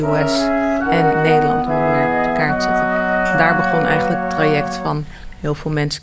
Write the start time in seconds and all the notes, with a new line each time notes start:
0.00 C#3 C#4 A#4 E5
0.38 G#4
0.79 D#3 F#4 F#5
1.23 B3
1.63 E3 G#4 E5
2.09 D#5
2.26 E5
2.46 F#3 F#4 D#5
3.28 A#3 C#5
3.71 B4
4.10 C#5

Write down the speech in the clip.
US en Nederland om het merk op de kaart te zetten. Daar begon eigenlijk het traject van heel veel mensen